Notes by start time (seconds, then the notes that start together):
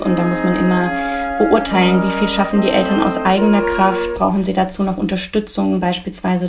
0.00 C4 D#4 G#4 D#5
0.83 C#4 F5
1.66 G3 A#4 D#5
2.51 A3 C4 C5
3.33 A#3 F4 A#4 C#5